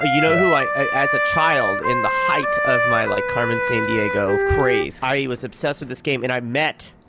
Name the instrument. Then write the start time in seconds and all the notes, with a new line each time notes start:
trumpet
0.00 F5
0.29 E5
0.58 D5
1.83 C5
2.42 D5
3.05 B4
4.27 G4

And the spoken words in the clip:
You know who I, I, as a child, in the height of my like Carmen Sandiego craze, I was obsessed with this game, and I met